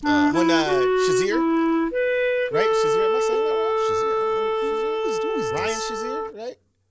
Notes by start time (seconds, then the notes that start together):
0.02 D4
0.32 E4
0.65 F#4
1.28 E4
1.91 B4
2.51 A4